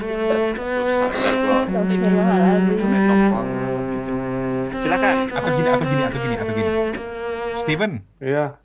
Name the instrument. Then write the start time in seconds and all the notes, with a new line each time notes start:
cello
0.00 A3
0.56 B3
1.13 C4
1.67 F#3
2.79 G3
3.33 C3
4.72 C4
5.30 B3
5.83 C4
6.12 A#3
6.38 A3
6.96 A#3